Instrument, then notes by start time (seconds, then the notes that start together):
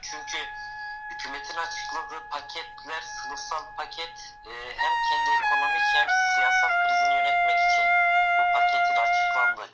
trumpet
0.00 G#5
4.77 A#5
5.41 G#5
6.07 F#5
6.69 F5